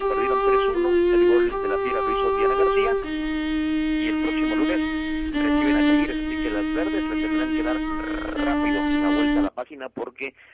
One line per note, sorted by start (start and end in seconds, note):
0.00 0.74 G4
0.74 1.49 F4
1.50 3.02 G4
3.04 5.32 D#4
5.33 6.07 D4
6.07 8.35 D#4
8.36 9.48 D4